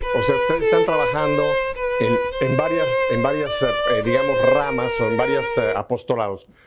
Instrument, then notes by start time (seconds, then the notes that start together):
violin
0.02 B4
0.59 A4
0.87 B4
1.16 C5
1.75 B4
2.31 C5
3.45 D5
4.05 C5
4.62 A#4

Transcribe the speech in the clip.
O sea, ustedes están trabajando en, varias, en varias eh, digamos, ramas o en varios eh, apostolados.